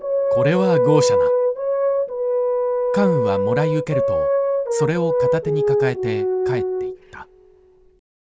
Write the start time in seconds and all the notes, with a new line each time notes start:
0.00 C#5
0.52 B4
1.55 C#5
2.08 B4
3.88 C#5
4.66 A#4
4.92 B4
5.43 G#4
5.93 F#4